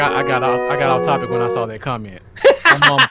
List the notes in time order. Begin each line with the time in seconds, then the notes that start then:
0.00 A#3 C#4 F#4 C#5
0.41 B3 D#5
0.82 F3 G#4 C#5
1.26 F#3 A#3 F#4